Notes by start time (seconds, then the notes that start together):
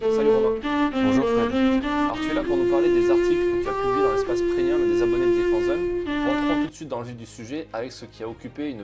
0.01 A3
0.63 D4
0.92 C4
1.21 A#3
1.50 C4
1.82 D4
2.13 D#4
2.45 F4
3.64 G4
4.26 F4
6.06 D4